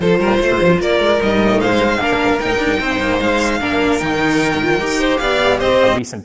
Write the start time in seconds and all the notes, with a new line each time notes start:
0.00 F3 F4 A4 C5
0.19 G3 A#4
0.40 A3 C5
0.61 F3
0.80 A#3 A#4 D5
0.99 G#3
1.18 G3 D#4 D#5
1.60 G#3 C5 F5
1.99 A#3 D4 A#4
2.39 D#4 G5
2.58 D4
2.79 C4 C5
3.00 A#3
3.20 G#3 F5
3.60 A#3 D4 A#4
3.99 D#3 D#4 G5
4.62 F4
4.79 D#4 G4
4.99 C5
5.17 B3 D5 F5
5.58 C4 C5 D#5